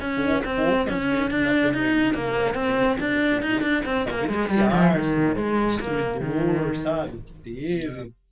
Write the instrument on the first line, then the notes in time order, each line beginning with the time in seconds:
cello
0.00 C#4
0.44 C4
0.89 C#4
1.30 D4
1.73 D#4
2.14 A#3
2.54 C4
2.99 D4
3.41 D#4
3.61 D4
3.85 C4
4.09 A#3
4.28 G#3
4.49 G3
4.72 F3
4.93 D#3
5.36 G#3
5.80 A#3
6.20 D#3